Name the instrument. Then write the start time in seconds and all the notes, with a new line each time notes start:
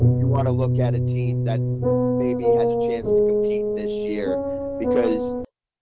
tuba
0.00 B2
1.82 B3
2.42 A#3
3.04 G#3
4.25 C#4
4.83 B3